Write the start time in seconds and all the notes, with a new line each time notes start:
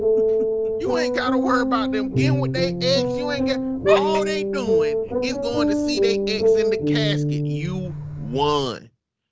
0.00 A3
0.86 B3
1.25 C4
2.14 C3
2.56 F3
2.94 B3
3.37 C4
3.83 G3
4.65 A3
5.11 B3
5.32 C#4
5.53 D4
5.95 G3
6.39 A3
6.80 D3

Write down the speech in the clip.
you ain't gotta worry about them getting with their ex. You ain't got all they doing is going to see their ex in the casket. You won.